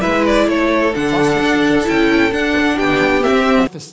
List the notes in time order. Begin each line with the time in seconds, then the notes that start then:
0.00 G#3 E4 B4 E5
0.26 D5
0.47 A3 A4 C#5
0.94 D3 D4 F#5
1.40 D4
1.84 C#4 E4 G5
2.31 D4 F#5
2.75 B3 G4 G5
3.22 C4 E5